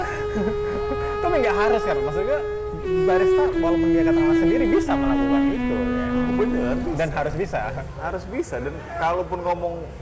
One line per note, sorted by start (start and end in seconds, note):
0.00 2.84 G#4
2.84 3.51 F#4
3.53 4.87 E4
4.87 5.54 C#4
5.55 6.90 B3